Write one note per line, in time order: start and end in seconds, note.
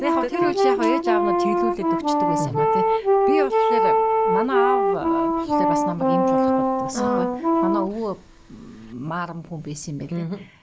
0.00 0.25 E4
0.29 0.53 F4
0.53 0.76 G4
0.76 1.01 E4
1.01 1.75 F4
1.77 2.00 E4
2.00 2.49 D4
2.53 3.00 A4
3.00 3.48 G4
3.48 4.46 A4
4.47 4.96 G4
4.97 5.45 E4
5.45 5.94 D4
5.95 6.93 C4
6.93 7.40 B3
7.40 7.89 E4